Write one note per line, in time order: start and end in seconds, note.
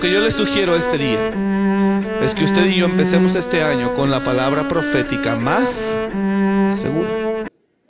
0.00 0.30 D4
0.30 0.64 C#4
0.65 0.97 B3
0.97 1.31 A3
1.34 2.02 G3
2.03 2.35 A3
2.35 2.67 G3
2.67 3.36 F#3
3.36 4.04 B3
4.07 4.74 C#4
4.74 5.06 D4
5.06 5.40 C#4
5.42 5.74 B3
5.74 6.08 A3
6.12 6.77 G3
6.77 7.45 A3